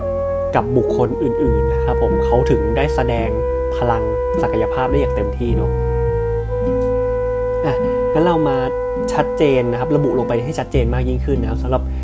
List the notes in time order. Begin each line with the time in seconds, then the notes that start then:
0.00 C#5
0.56 G#4
1.09 A#4
3.23 B4
5.43 A#4
6.48 B4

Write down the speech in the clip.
กับบุคคลอื่น ๆ นะครับผมเขาถึงได้แสดงพลังศักยภาพได้อย่างเต็มที่เนาะอะงั้นเรามาชัดเจนนะครับ ระบุลงไปให้ชัดเจนมากยิ่งขึ้นนะครับสำหรับ